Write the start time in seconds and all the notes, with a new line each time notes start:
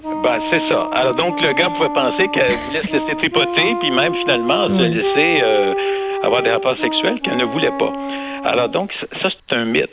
0.00 D#4
1.23 D4
2.85 D#4
3.27 F4
4.96 G4
6.75 D#4
7.17 C#4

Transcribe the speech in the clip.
Ben, c'est ça. Alors, donc, le gars pouvait penser qu'elle voulait se laisser tripoter, puis même, finalement, se laisser euh, avoir des rapports sexuels qu'elle ne voulait pas. Alors, donc, ça, c'est un mythe.